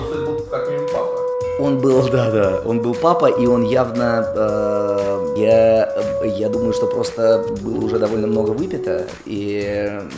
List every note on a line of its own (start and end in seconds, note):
0.00 0.46 A#4
0.46 1.92 B4
1.92 2.40 C#5
2.40 2.64 B4
2.66 2.87 A#4
2.87 3.84 B4
3.87 4.35 C#5
4.35 5.68 B4
5.70 6.41 C#5
6.41 7.12 B4
7.12 7.60 A#4
7.60 8.09 F#4
8.11 8.59 G#4
8.62 9.10 F#4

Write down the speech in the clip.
по как минимум папа. Он был, да, да, он был папа, и он явно, э, я, я думаю, что просто было уже довольно много выпито, и,